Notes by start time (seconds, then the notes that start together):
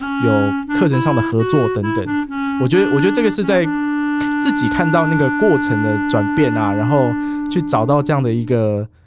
0.00 C#4
0.66 D4
0.89 E4
1.36 F#4
1.79 E4
2.03 D4
2.26 C#4
2.69 D4
3.39 C#4
3.60 D4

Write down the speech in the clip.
有课程上的合作等等。我觉得，我觉得这个是在自己看到那个过程的转变啊，然后去找到这样的一个